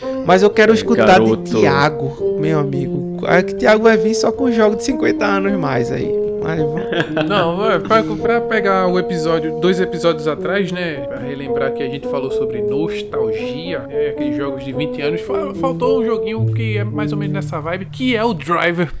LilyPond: \new Staff \with { instrumentName = "tuba" } { \time 4/4 \tempo 4 = 110 c'8 ais8 a8 g8 f4 ais4 | g4 f4 g4 a4 | ais4 dis'8 d'8 c'8 ais8 gis4 | ais4 dis8 f8 g8 dis8 ais4~ |
ais2. fis4 | cis'8 b8 ais4 b8 a8 gis4 | a8 b8 cis'8 a8 d'8 cis'8 b8 a8 | g8 e8 a4 a,4 d4 | }